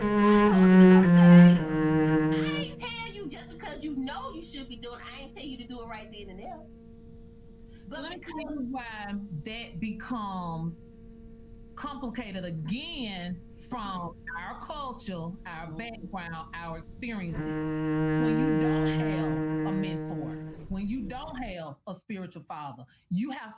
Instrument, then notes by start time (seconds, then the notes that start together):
cello
0.00 G#3
0.50 F#3
1.03 F3
1.58 D#3
2.61 A#3
17.36 D#3